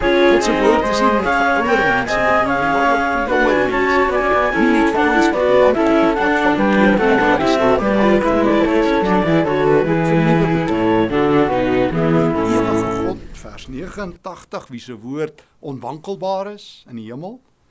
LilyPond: <<
  \new Staff \with { instrumentName = "clarinet" } { \time 4/4 \tempo 4 = 146 cis''4 dis''2 f''4 | g''4 gis''4 f''2 | fis''8 gis''8 a''4 gis''2 | fis''4 d''4 e''4 fis''4 |
g''4 fis''4 e''4 d''4 | e''8 d''8 cis''4 d''4 cis''8 b'8~ | b'2 cis''4 a'4 | b'4 gis'4 a'2 | }
  \new Staff \with { instrumentName = "flute" } { \time 4/4 gis'4. ais'8 c''4 cis''4~ | cis''4 dis''4 cis''2 | b'4 cis''4 d''4 a'4~ | a'4 b'4 a'2 |
b'4 a'4 g'8 a'8 b'4~ | b'4 a'4. gis'8 a'4 | gis'2 a'4 fis'4~ | fis'4 e'2. | }
  \new Staff \with { instrumentName = "viola" } { \time 4/4 f'4 dis'4 gis'2 | ais'4 gis'2. | fis'2. e'4 | d'8 e'8 fis'4 e'4 d'4~ |
d'4 c'8 d'8 e'8 fis'8 g'8 f'8 | e'2 d'8 e'8 fis'4 | e'2. d'4 | dis'4 b4 cis'2 | }
  \new Staff \with { instrumentName = "cello" } { \time 4/4 cis'4 c'4 gis4 cis'4 | c'8 ais8 c'4 cis'2 | d'4 cis'4 b16 cis'16 b8 cis'4 | d'4 b4 cis'4 d'4 |
g4 a8 b8 c'4 g4 | gis4 a8 cis'8 fis8 e8 d4 | e2 a,4 d4 | b,4 e4 a,2 | }
>>